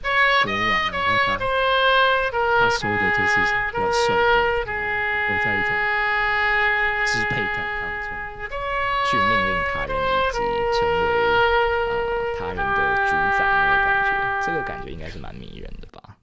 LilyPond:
\new Staff \with { instrumentName = "oboe" } { \time 4/4 \tempo 4 = 129 cis''4 dis''4 cis''4 c''4~ | c''4 ais'4 gis'2 | ais'2 gis'2~ | gis'1~ |
gis'2~ gis'16 cis''4.~ cis''16~ | cis''4~ cis''16 c''4 ais'4.~ ais'16~ | ais'2. g'4~ | g'1 | }